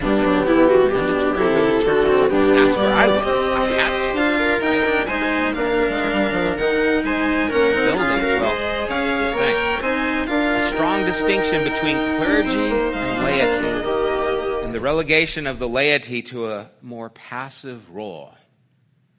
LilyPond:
<<
  \new Staff \with { instrumentName = "violin" } { \time 4/4 \tempo 4 = 130 g'2. a'4~ | a'4 g'4 d''4 dis''4~ | dis''4 f''4 g''4 gis''4 | f''2~ f''16 fis''4 gis''8.~ |
gis''16 fis''4 f''4 dis''4 f''8.~ | f''16 g''4 gis''4 f''4 g''8.~ | g''1 | f''4. dis''2~ dis''8 | }
  \new Staff \with { instrumentName = "viola" } { \time 4/4 d'4 e'8 fis'8 g'2 | fis'4 d'4 g'2 | c''4. ais'4. c''4 | ais'2.~ ais'16 c''8.~ |
c''16 ais'4 gis'8 ais'8 c''4 cis''8.~ | cis''4~ cis''16 c''4 ais'4.~ ais'16~ | ais'2. c''4~ | c''4. ais'16 gis'16 g'2 | }
  \new Staff \with { instrumentName = "cello" } { \time 4/4 b2 d'4 e'4 | d'8 c'8 b2 c'4 | g'4 f'4 dis'8 d'8 dis'4 | d'2~ d'16 dis'4.~ dis'16~ |
dis'16 cis'8 dis'8 f'8 fis'8 gis'4.~ gis'16~ | gis'16 ais'4 dis'4 f'4 dis'8.~ | dis'1~ | dis'8 d'16 c'16 d'4 ais2 | }
  \new Staff \with { instrumentName = "bassoon" } { \time 4/4 g8 fis8 e4 b,4 c4 | d4 g,4 g4 c'4~ | c'4 d'4 dis'4 gis4 | ais8. gis8 g8 f8 dis4 gis8.~ |
gis16 ais8 c'8 cis'4 gis4 cis'8.~ | cis'16 ais4 c'4 d'4 dis'8.~ | dis'16 dis4 dis'4~ dis'16 d'8 c'8 ais8 | gis8 f8 ais8 ais,8 dis2 | }
>>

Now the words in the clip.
I was like, well, you mandatory go to church on Sunday? Because that's where I was. I had to, right? If you're a Christian, you got to go to church on Sunday. And buildings, well, that's a whole thing a strong distinction between clergy and laity, and the relegation of the laity to a more passive role.